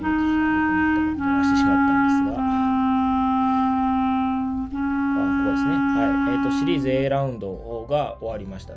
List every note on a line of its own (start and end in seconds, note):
0.00 1.16 D#4
1.16 2.32 C#4
2.32 4.67 C4
4.71 7.04 C#4